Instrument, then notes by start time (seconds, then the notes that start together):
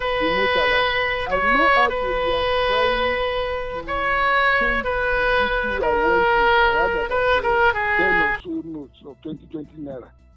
oboe
0.00 B4
1.29 C#5
1.89 B4
3.87 C#5
4.84 B4
5.81 A#4
7.09 B4
7.43 A#4
7.73 G#4